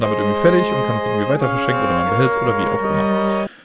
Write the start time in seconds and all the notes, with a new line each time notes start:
0.00 G#3 G#4 C5 D#5
1.37 C#4 C#5 F5
1.71 C4
2.05 A#3 A#4
2.44 G#3
2.79 G3 D#5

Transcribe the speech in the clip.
damit irgendwie fertig und kann es dann irgendwie weiter verschenken oder man behält oder wie auch immer.